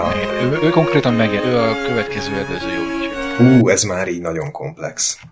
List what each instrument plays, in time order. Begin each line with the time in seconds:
0.00 cello G#3, viola G#4, violin C5 D#5
0.26 viola F#4
0.51 cello A#3, viola F4, violin A#4 C#5
1.03 cello C4, viola D#4, violin G#4 D#5
1.53 viola C#4, cello C#4, violin F5
2.07 cello C#3, violin G#5
2.59 cello C#4, viola E4, violin C#5
3.12 cello A#3, viola C#4, violin F#5